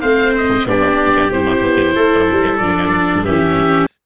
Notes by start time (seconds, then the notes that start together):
0.00 A3 C4 C5 F5
0.36 D#5
0.65 B3 D4 G4 D5
1.31 C4 E4 C5
1.62 B3
1.94 A3 A4
2.31 G3
2.57 F3 D4 D5
3.24 E3 C#4 G4 E5